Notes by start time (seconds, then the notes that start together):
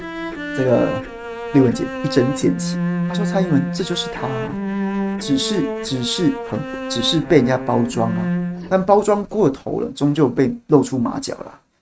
0.00 E4
0.35 D4
0.69 C4
1.05 A#3
1.72 C4
2.41 F3
3.80 A#3
4.17 A3
4.50 G3
5.20 A3
5.87 A#3
6.55 C4
7.22 C3
7.93 F3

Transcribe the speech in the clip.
这个。李文杰一针见血，他说：“蔡英文这就是他，只是只是很只是被人家包装啊，但包装过头了，终究被露出马脚了。